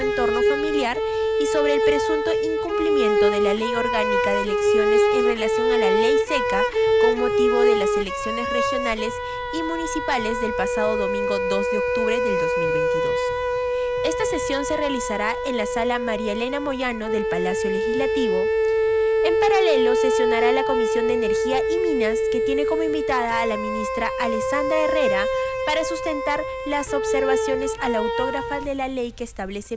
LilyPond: \new Staff \with { instrumentName = "violin" } { \time 4/4 \tempo 4 = 67 gis'4 a'2 gis'4 | b'4 gis'4 a'4 b'8 a'8 | gis'4 cis''4 b'2~ | b'1~ |
b'2. a'4~ | a'1~ | a'2 c''2~ | c''2 a'4 ais'4 | }